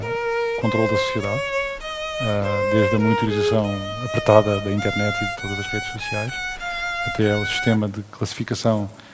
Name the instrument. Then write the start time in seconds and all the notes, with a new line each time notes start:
violin
0.01 A#4
0.61 C5
1.19 C#5
1.80 D#5
2.43 C5
2.98 A#4
3.29 G#4
3.64 D#5
4.77 F5
5.37 F#5
5.99 G#5
6.28 F#5
6.59 F5
7.21 F#5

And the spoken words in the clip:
controle da sociedade, uh, desde a monitorização apertada da internet e de todas as redes sociais, até o sistema de classificação